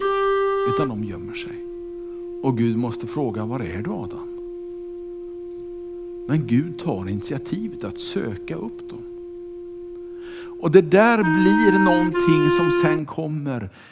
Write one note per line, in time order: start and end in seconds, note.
0.00 0.89 G4
0.89 11.19 F4
11.20 12.10 D#4
12.11 12.99 F4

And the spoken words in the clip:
Utan de gömmer sig. Och Gud måste fråga, var är du Adam? Men Gud tar initiativet att söka upp dem. Och det där blir någonting som sen kommer